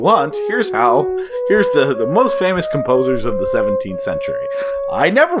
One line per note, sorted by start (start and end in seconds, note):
0.00 0.30 A#4
0.30 0.62 G#4
0.62 1.26 F#4
1.29 1.91 B4
1.91 2.56 C#5
2.57 2.89 D#5
2.89 3.21 C#5
3.22 3.87 C5
3.87 5.16 C#5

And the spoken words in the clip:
want, here's how here's the the most famous composers of the 17th century. I never